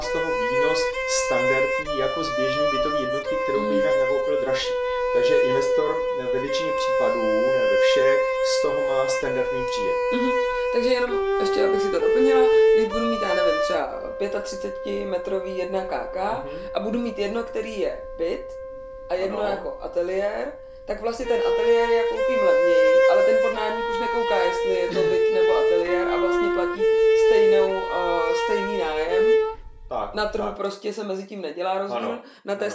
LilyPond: \new Staff \with { instrumentName = "violin" } { \time 4/4 \tempo 4 = 65 b'4 c''4 d''4. c''8~ | c''4 b'2 c''4~ | c''2 b'2 | g'4 a'4 d''4 c''4~ |
c''1~ | c''2. ais'4 | c''4. ais'4. a'4 | f'4 a'4 ais'4. a'8 | }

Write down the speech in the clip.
z toho výnos standardní jako z běžný bytový jednotky, kterou by mhm. jinak nakoupil dražší. Takže investor ve většině případů, ne ve všech, z toho má standardní příjem. Mm-hmm. Takže jenom ještě, abych si to doplnila, když budu mít, já nevím, třeba 35 metrový 1 KK mm-hmm. a budu mít jedno, který je byt a jedno ano. jako ateliér, tak vlastně ten ateliér já koupím levněji, ale ten podnájemník už nekouká, jestli je to byt nebo ateliér a vlastně platí stejnou, uh, stejný nájem. Tak, na trhu tak. prostě se mezi tím nedělá rozdíl na té ano.